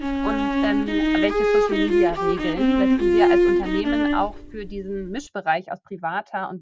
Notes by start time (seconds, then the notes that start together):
0.00 C#4
0.87 D#4
1.29 G#4
1.71 D#4
1.89 F4
2.15 G4
2.38 D#4
2.56 C4
2.99 F4
3.65 D#4
3.83 D4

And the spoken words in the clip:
Und, ähm, welche Social-Media-Regeln setzen wir als Unternehmen auch für diesen Mischbereich aus privater und